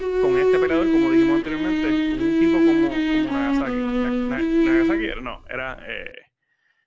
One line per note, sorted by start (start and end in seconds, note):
0.00 0.69 F#4
0.69 1.42 E4
1.45 2.18 D#4
2.19 2.90 E4
2.90 3.27 D#4
3.27 3.64 C#4
3.64 4.37 B3
4.37 5.10 E4